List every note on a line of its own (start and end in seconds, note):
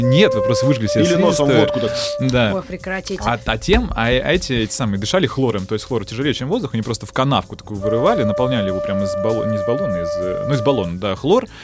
0.00 0.78 C5
0.84 2.36 D5
2.36 7.80 C5
7.80 10.92 D5